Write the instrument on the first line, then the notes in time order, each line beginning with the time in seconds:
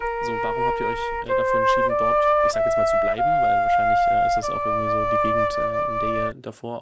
flute
0.00 A#4
1.28 C5
1.89 D5
2.52 E5
3.16 F5
4.42 D5